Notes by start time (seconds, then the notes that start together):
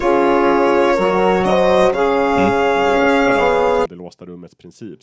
0.00 C#4 F4 G#4 C#5
0.94 F#3 F#4 A#4
1.44 C5 D#5
1.92 C#3 G#4 C#5 F5
2.90 C#4
3.38 B3